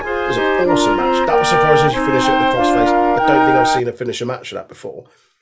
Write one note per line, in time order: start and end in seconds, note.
0.00 0.35 F4
0.00 0.34 G#4
0.00 0.67 C5
0.00 0.63 G#5
0.34 0.64 D#4
0.34 0.65 G4
0.64 0.96 D4
0.64 1.28 F4
0.64 0.97 A#4
0.64 1.29 A#5
0.96 1.28 C4
0.96 1.27 C5
1.27 1.93 A#3
1.27 1.91 A#4
1.27 1.90 D5
1.27 1.91 G5
1.91 2.56 C4
1.91 2.54 D#4
1.91 2.85 C5
1.91 2.22 G#5
2.22 2.54 G5
2.55 3.19 D4
2.55 3.18 F4
2.55 3.18 F5
2.85 3.80 A#4
3.18 3.80 D#4
3.18 3.80 G5